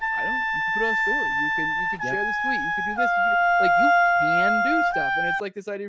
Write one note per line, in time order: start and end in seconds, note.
0.00 1.97 A5
1.98 2.96 G#5
2.96 4.91 F5
4.91 5.40 G5